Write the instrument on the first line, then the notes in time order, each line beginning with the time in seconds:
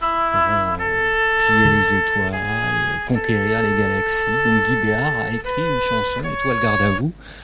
oboe
0.00 E4
0.78 A4
2.31 G#4
3.14 A4
5.44 B4
6.23 C#5